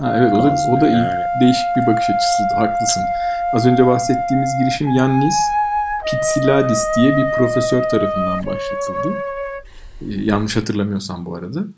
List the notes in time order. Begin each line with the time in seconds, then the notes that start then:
0.00 F5
4.84 G#5
6.02 D#5
8.44 C#5